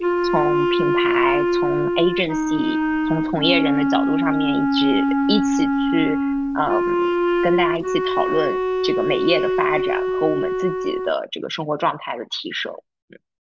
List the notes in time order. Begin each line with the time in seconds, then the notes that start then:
0.00 F4
2.25 D#4
3.34 C#4
6.66 F4
7.79 F#4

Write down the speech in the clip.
从品牌、从 agency、从从业人的角度上面，一直一起去，嗯，跟大家一起讨论这个美业的发展和我们自己的这个生活状态的提升。